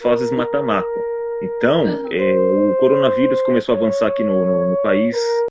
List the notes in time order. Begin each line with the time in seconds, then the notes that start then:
0.00 A#4
2.17 C5
3.68 C#5
5.13 A#4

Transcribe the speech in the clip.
fases mata-mata. Então, uhum. é, o coronavírus começou a avançar aqui no, no, no, país,